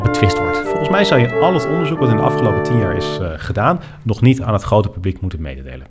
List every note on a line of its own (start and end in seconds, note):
0.00 0.63 D4
0.00 0.63 F4
0.00 0.65 A4
0.00 0.65 F5
0.63 1.28 G3
0.63 1.28 D4
0.63 1.30 A#4
0.63 1.94 E5
1.29 1.94 A3
1.29 1.93 C#4
1.29 1.61 A4
1.61 1.94 G4
1.94 3.23 D3
1.94 3.24 A3
1.94 3.24 F#4
1.94 3.24 D5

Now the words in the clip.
betwist wordt. volgens mij zou je al het onderzoek wat in de afgelopen tien jaar is eh, gedaan... nog niet aan het grote publiek moeten mededelen.